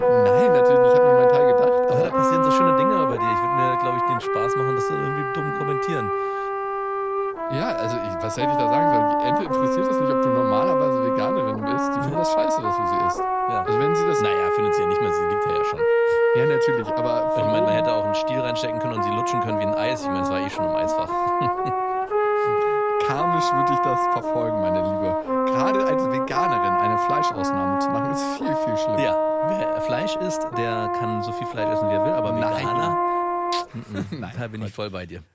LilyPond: \new Staff \with { instrumentName = "trombone" } { \time 4/4 \tempo 4 = 57 b2 c'4 f'4 | g'2. e'4 | d'4 c'2 cis'8 dis'8 | f'8 fis'8 gis'2 ais'4 |
dis'2 f'8 dis'8 cis'8 dis'8 | f'8 fis'8 gis'4 f'4 dis'4 | c'4 f'4 cis'4 dis'4~ | dis'4 f'4 dis'4 f'4 | }